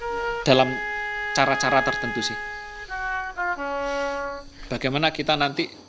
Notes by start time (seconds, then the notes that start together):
0.00 A#4
0.46 G#4
2.88 F#4
3.36 F4
3.56 C#4